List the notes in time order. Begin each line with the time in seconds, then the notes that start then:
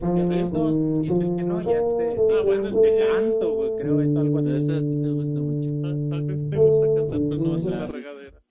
0.01 F3
0.52 D#3
1.08 F3
1.65 A#3
2.16 A3
2.42 G3
2.73 A3
3.82 D3
6.55 A3
7.10 D3
7.36 E3
7.62 F#3